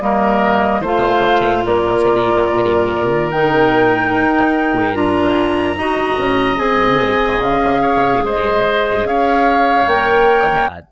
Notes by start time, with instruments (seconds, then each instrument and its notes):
0.00 bassoon G3, clarinet A#3, oboe A#4, flute D#5
0.81 bassoon A3, clarinet F4, oboe C5, flute F5
1.65 bassoon A#3, oboe A#4, flute D5
2.49 bassoon A#2
3.30 bassoon D#3, clarinet D#4, flute G5
4.10 bassoon D#4
4.93 bassoon D4, clarinet F4, flute A#5
5.76 bassoon D#4, clarinet F#4, oboe D#5
6.17 bassoon C#4
6.55 bassoon C4, clarinet G#4, flute G#5
7.38 bassoon C#4, flute F5
7.81 oboe C#5
8.24 bassoon G#3, oboe C5, flute D#5
9.03 bassoon C#4, oboe C#5, flute F5
9.87 bassoon A#3, clarinet A#4, flute G5